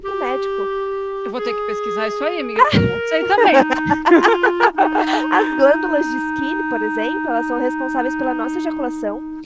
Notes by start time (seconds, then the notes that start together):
0.02 G4
1.35 G#4
2.72 A#4
3.37 D#4
4.06 F4
4.72 D#4